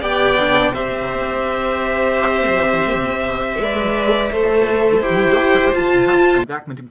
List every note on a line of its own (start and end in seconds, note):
0.00 0.73 B3
0.00 0.37 G4
0.00 0.71 D5
0.00 0.74 G5
0.39 0.74 D4
0.73 3.58 C4
0.73 3.60 G4
0.73 3.59 C5
0.73 5.02 E5
3.58 4.29 G#3
3.58 4.32 B4
3.58 4.32 D5
4.32 5.00 A3
4.32 5.02 A4
4.32 6.44 C5
5.00 5.72 E4
5.00 5.73 G4
5.00 5.74 G5
5.72 6.44 F4
5.72 6.44 A5